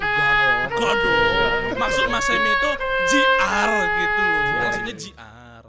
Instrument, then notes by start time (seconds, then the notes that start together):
oboe
0.00 G#4
0.70 A#4
1.75 C5
2.08 C#5
2.79 C5
3.49 G#4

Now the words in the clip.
Enggak loh. enggak dong. Enggak Maksud. Mas Em itu GR gitu loh. Maksudnya GR.